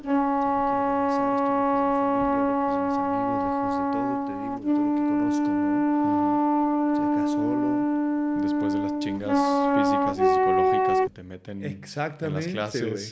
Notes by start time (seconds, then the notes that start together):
0.00 C#4
4.59 D4
9.21 C#4
10.15 F#4